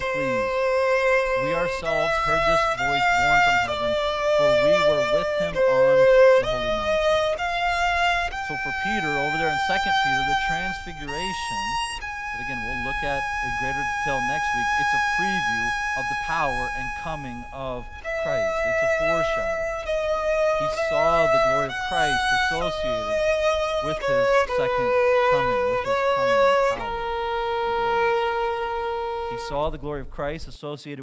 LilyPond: \new Staff \with { instrumentName = "violin" } { \time 4/4 \tempo 4 = 65 c''2 e''4 f''4 | d''2 c''4 dis''4 | f''4 g''2. | ais''4 gis''2.~ |
gis''2.~ gis''8 e''8~ | e''4. dis''4 e''4 fis''8~ | fis''8 dis''4. cis''8 b'4. | cis''4 ais'2. | }